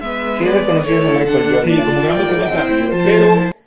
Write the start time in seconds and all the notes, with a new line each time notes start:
0.00 G#3 B3 B4 E5
0.43 D5
0.82 A3 E4 A4 C#5
1.24 D3 D4 F#5
1.64 D4 F4 D5
1.70 A5
2.10 A#3 G5
2.49 C4 E4 C5
2.90 F3 F4 A5
3.33 E4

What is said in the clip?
sí reconocías a Michael Jordan. Sí, como gran basquetbolista. Pero